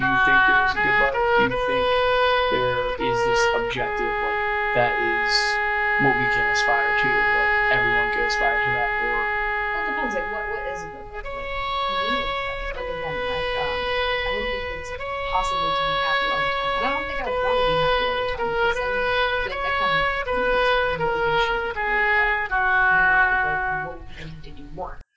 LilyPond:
\new Staff \with { instrumentName = "oboe" } { \time 4/4 \tempo 4 = 80 fis'4 gis'8 ais'8 b'2 | ais'4 gis'2.~ | gis'1~ | gis'2. cis''4~ |
cis''4 b'2. | cis''2. b'4~ | b'8 ais'8 b'4 cis''4 b'4 | ais'4 gis'4 fis'2 | }